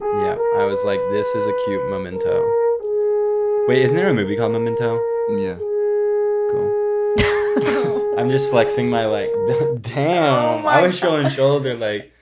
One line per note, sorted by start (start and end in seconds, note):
0.00 0.35 G#4
0.36 0.69 A#4
0.69 2.08 B4
2.12 2.79 A#4
2.79 4.19 G#4
4.21 5.57 A#4
5.57 9.05 G#4
9.08 9.77 A#4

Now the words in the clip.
Yeah, I was like, this is a cute memento. Wait, isn't there a movie called Memento? Yeah. Cool. I'm just flexing my like. Damn, Oh my I was showing shoulder like.